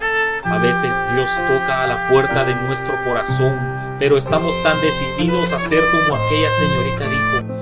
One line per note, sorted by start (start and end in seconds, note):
0.00 0.43 A4
0.43 4.36 G4
4.36 5.23 C5
5.27 5.48 B4
5.48 5.57 C5
5.57 5.68 C#5
5.70 6.13 D5
6.13 7.00 C5
7.00 7.41 D5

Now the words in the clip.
A veces Dios toca a la puerta de nuestro corazón, pero estamos tan decididos a ser como aquella señorita dijo,